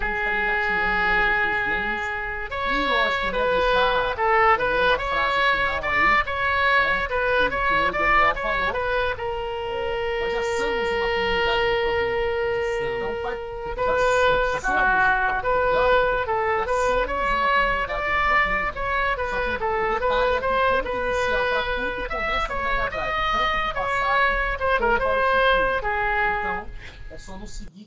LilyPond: \new Staff \with { instrumentName = "oboe" } { \time 4/4 \tempo 4 = 72 gis'2. cis''4 | b'4 a'8 b'8 cis''4 d''8 cis''8~ | cis''8 b'8 cis''8 d''8 cis''8 b'8 ais'4~ | ais'1~ |
ais'8 b'4 fis'4 b'4 a'8 | b'8 cis''4 d''4 cis''8 b'8 a'8 | b'8 c''8 b'4. e''8 cis''8 dis''8~ | dis''8 cis''4 c''16 ais'16 c''4 gis'4 | }